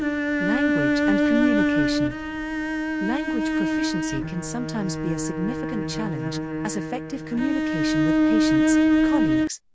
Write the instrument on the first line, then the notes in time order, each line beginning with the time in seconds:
cello
0.00 D4
2.10 D#4
4.22 D#3
7.37 D#4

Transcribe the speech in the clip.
Language and communication. Language proficiency can sometimes be a significant challenge, as effective communication with patients, colleagues,